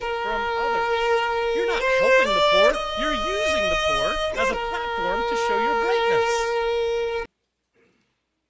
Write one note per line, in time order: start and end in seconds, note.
0.00 1.79 A#4
1.79 2.25 C5
2.25 2.70 D5
2.73 4.32 D#5
4.35 4.52 C5
4.52 7.25 A#4